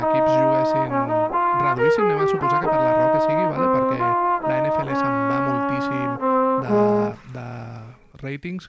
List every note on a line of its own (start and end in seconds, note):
0.00 0.88 D#4
0.88 1.07 C#4
1.07 1.29 D#4
1.32 1.77 F4
1.77 1.98 A#4
1.98 2.18 G#4
2.18 2.40 G4
2.41 2.63 F4
2.65 3.54 D#4
3.54 3.98 C4
3.98 4.41 F4
4.41 4.86 D#4
4.86 6.18 C#4
6.18 6.63 C4
6.68 7.12 G#3